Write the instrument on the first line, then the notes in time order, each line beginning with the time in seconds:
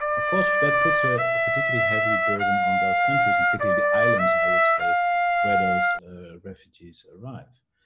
trumpet
0.00 D5
1.17 E5
2.39 F5
3.59 D5
4.19 E5
4.79 F5